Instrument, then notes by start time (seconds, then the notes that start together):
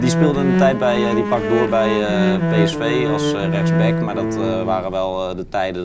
cello
0.00 E3
0.35 F#3
0.69 G#3
1.37 A3
1.69 G#3
2.08 F#3
2.39 E3
2.71 D3
3.40 E3
4.10 A2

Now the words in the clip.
die speelde een tijd bij, die brak door bij PSV als rechtsback. Maar dat waren wel de tijden